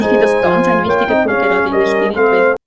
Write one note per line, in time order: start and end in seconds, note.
0.00 0.42 G#3
0.00 0.43 D#4
0.00 0.85 C5
0.00 0.86 G#5
0.42 0.85 F3
0.42 1.08 F4
0.85 1.07 A#3
0.85 1.06 C#5
0.85 1.27 G5
1.07 1.29 C4
1.07 1.27 D#4
1.07 1.26 D#5
1.26 2.13 C#4
1.26 1.72 C#4
1.26 1.70 G#4
1.26 1.71 F5
1.71 2.15 G3
1.71 2.14 A#4
1.71 2.14 D#5
2.13 2.57 A3
2.13 2.57 C4
2.13 2.57 C5
2.13 2.57 F5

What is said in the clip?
ich finde das ganz ein wichtiger Punkt, gerade in der spirituellen